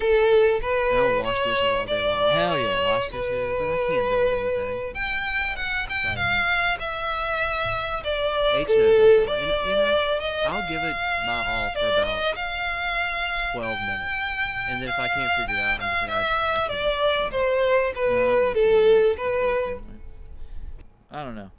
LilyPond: \new Staff \with { instrumentName = "violin" } { \time 4/4 \tempo 4 = 97 a'4 b'4 cis''4 d''4 | cis''4 b'2. | g''4 fis''8 g''8 f''4 e''4~ | e''4 d''4 a'4 d''4~ |
d''8 dis''8 f''2 d''8 dis''8 | f''2 g''2 | f''4 g''8 f''8 e''4 d''4 | c''4 b'4 a'4 b'4 | }